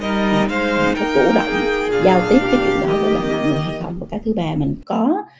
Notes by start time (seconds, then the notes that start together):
0.00 G3 D#4 A#4 D#5
0.48 G#3 C5 F5
0.94 A#3 A#4 G5
1.45 G#4
1.88 A#2 D4 F5
2.39 G4
2.84 D#3 A#3 D#5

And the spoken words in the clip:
À, mình có chủ động giao tiếp cái chuyện đó với lại mọi người hay không. Và cái thứ ba, mình có